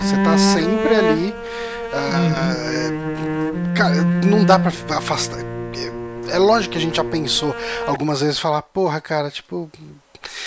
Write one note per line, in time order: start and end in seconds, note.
0.00 0.58 G3
0.60 1.17 A3
1.17 2.35 A#3
2.37 3.53 D#3
3.53 4.71 F3
4.71 7.35 A#2
7.35 7.94 A#3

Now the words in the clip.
Você tá sempre ali. Uh, uhum. Cara, não dá pra afastar. É lógico que a gente já pensou algumas vezes falar, porra, cara, tipo